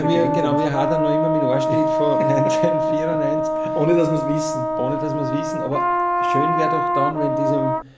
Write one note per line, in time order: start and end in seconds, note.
0.00 0.71 D4
0.71 5.71 D#4
5.72 7.13 F4
7.13 7.82 D#4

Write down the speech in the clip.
Ja, wir, genau, wir hadern noch immer mit Arschtritt von 1994, Ohne dass wir es wissen. ohne dass wir es wissen. Aber schön wäre doch dann, wenn diesem